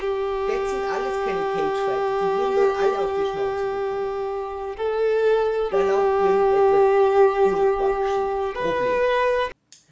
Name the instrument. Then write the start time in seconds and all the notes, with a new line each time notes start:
violin
0.00 G4
4.77 A4
5.71 G4
8.54 B4